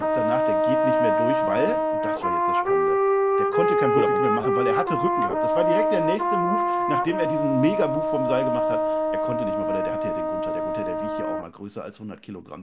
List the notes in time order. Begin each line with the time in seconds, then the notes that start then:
0.00 D#4
2.22 F4
2.65 G4
3.52 G#4
4.42 G4
4.86 F4
5.32 D#4
6.18 F4
7.07 D#4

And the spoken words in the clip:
danach, der geht nicht mehr durch, weil, und das war jetzt das Spannende, der konnte kein Broke mehr machen, weil er hatte Rücken gehabt. Das war direkt der nächste Move, nachdem er diesen Mega-Move vom Seil gemacht hat. Er konnte nicht mehr, weil er der hatte ja den Gunther. Der Gunther, der wiegt ja auch mal größer als 100 Kilogramm.